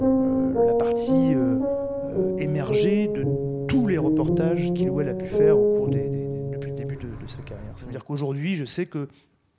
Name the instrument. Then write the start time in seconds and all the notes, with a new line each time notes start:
tuba
0.00 C4
0.55 A#3
1.07 C4
1.60 C#4
2.14 F#3
2.67 G#3
3.22 C#3
3.98 D#3
4.27 F3
4.78 F#3
5.32 G#3
5.86 C#3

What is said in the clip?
euh, la partie émergée de tous les reportages qu'il ou elle a pu faire au cours des, depuis le début de, sa carrière. Ça veut dire qu'aujourd'hui, je sais que